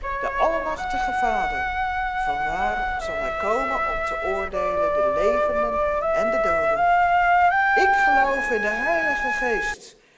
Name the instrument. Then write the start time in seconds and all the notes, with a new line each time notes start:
flute
0.02 C#5
0.77 F#5
3.00 E5
4.52 D5
6.01 E5
6.75 F5
7.50 G5
8.23 G#5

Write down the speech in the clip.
de Almachtige Vader. Van waar zal hij komen om te oordelen de levenden en de doden. Ik geloof in de Heilige Geest.